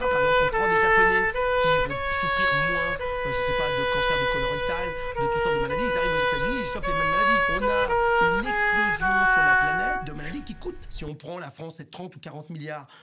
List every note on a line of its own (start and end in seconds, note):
0.00 0.52 B4
0.52 1.33 A4
1.33 1.88 B4
1.89 2.98 C#5
2.99 5.15 B4
5.15 5.68 A#4
5.68 6.77 B4
6.82 7.60 C#5
7.60 7.88 B4
7.88 8.42 A#4
8.44 8.99 G#4
8.99 10.08 F#4